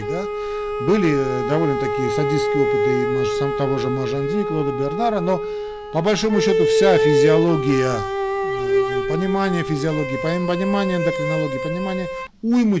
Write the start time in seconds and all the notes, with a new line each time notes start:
0.00 G#4
6.28 A4
7.48 G4
9.88 C5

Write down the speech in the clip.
да, были э, довольно такие садистские опыты и сам того же Мажанди, Клода Бернара, но по большому счету вся физиология, э, понимание физиологии, понимание эндокринологии, понимание уймы